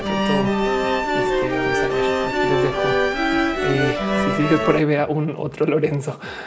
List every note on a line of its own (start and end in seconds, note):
0.00 0.65 G3
0.00 1.04 G4
0.00 0.43 D5
0.00 0.45 A#5
0.44 1.06 D#5
0.44 1.50 A5
0.65 1.04 C4
1.04 1.25 D4
1.04 1.48 F#4
1.04 1.28 D5
1.28 1.71 D#4
1.28 1.49 C5
1.48 2.31 G4
1.48 1.90 A#4
1.48 1.90 G5
1.72 1.90 D4
1.90 2.29 C4
1.90 2.32 D#5
1.90 2.72 A5
2.29 2.49 D4
2.29 2.72 F#4
2.29 3.14 D5
2.49 2.70 C4
2.72 3.12 B3
2.72 3.13 G4
2.72 3.56 G5
3.12 3.54 C#4
3.12 3.55 E4
3.12 3.76 E5
3.55 3.98 D4
3.55 3.76 F#4
3.55 3.95 F#5
3.77 3.95 A4
3.77 4.40 D5
3.95 4.40 G3
3.95 4.37 B4
3.95 4.78 E5
4.40 4.80 A3
4.40 4.62 A4
4.40 4.80 C#5
4.62 4.80 G4